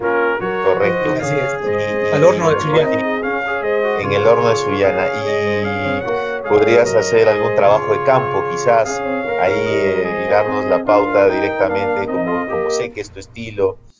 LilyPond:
<<
  \new Staff \with { instrumentName = "trumpet" } { \time 4/4 \tempo 4 = 149 ais'4 cis''4 dis''4 f''4 | dis''2 cis''4 dis''4 | f''4 dis''4 cis''2 | f''4 dis''4 f''4 fis''4 |
f''4 dis''2 cis''4~ | cis''2 f''2 | dis''2. f''4 | g''4 f''4 dis''2 | }
  \new Staff \with { instrumentName = "horn" } { \time 4/4 f'4 ais'4 c''4 cis''4 | c''2 ais'4. gis'8~ | gis'8 cis''8 c''4 gis'2 | cis''4. c''8 cis''2~ |
cis''2 c''4 gis'4~ | gis'2 cis''2~ | cis''4 c''2 ais'4~ | ais'2~ ais'8 a'8 ais'4 | }
  \new Staff \with { instrumentName = "trombone" } { \time 4/4 cis'4 fis'2 gis'4~ | gis'2 f'4 dis'4 | cis'8 gis'4 fis'8 f'2 | gis'2. fis'4 |
gis'4 ais'4 gis'4 f'4~ | f'2 gis'4 ais'4~ | ais'4 gis'2 f'4 | dis'4 d'4 dis'8 f'8 g'4 | }
  \new Staff \with { instrumentName = "tuba" } { \time 4/4 ais4 fis4 f8 dis8 cis4 | gis2 ais4 c'4 | cis'4 gis4 cis2 | cis'4 gis4 cis'8 c'8 ais4 |
gis4 fis4 gis4 cis4~ | cis2 cis'8 c'8 ais8 gis8 | g4 gis8 ais8 c'4 d'4 | dis'4 ais4 c'4 ais4 | }
>>